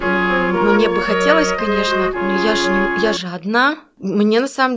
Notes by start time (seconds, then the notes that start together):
0.00 C#4 F4 G#4 C#5
0.28 C4
0.51 A#3 A#4
0.79 C#5
1.05 F#3 A#4 D#5
1.57 G#3 G#4 C5
1.87 F#4
2.12 C#3 F4 G#4 C#5